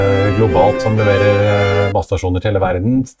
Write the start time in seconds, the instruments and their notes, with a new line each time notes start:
0.00 cello C3, viola C4, violin G4 E5
0.48 cello E3, violin C5
0.76 cello C3
0.96 cello C4, viola G4, violin C5 G5
1.41 cello B3, violin D5 F5
1.47 viola G#4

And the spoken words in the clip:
globalt som leverer eh, basestasjoner til hele verden,